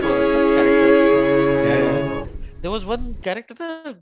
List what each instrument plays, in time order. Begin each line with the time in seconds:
0.00 cello C#4, viola E4, violin G#4 C#5
1.11 cello C#3